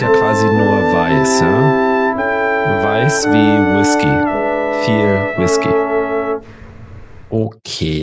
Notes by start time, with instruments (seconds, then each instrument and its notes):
0.00 tuba A3, trombone C4, horn A4, trumpet A5
0.54 tuba B3, trombone D4
1.06 tuba C4, trombone E4, horn G4
2.15 tuba C#4, horn A4, trumpet G5
3.21 tuba D4, trombone D4, trumpet F#5
4.25 horn B4, trumpet E5
4.32 tuba G#3
5.35 tuba A3, trombone C#4, horn A4